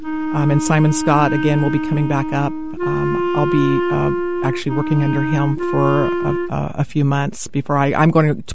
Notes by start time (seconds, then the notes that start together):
0.00 D#4
2.76 F4
4.66 D#4
5.56 F4